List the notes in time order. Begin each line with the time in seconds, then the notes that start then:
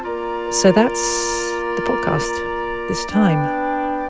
0.00 A#3 F4 D5 A#5
3.10 B3 D4 G5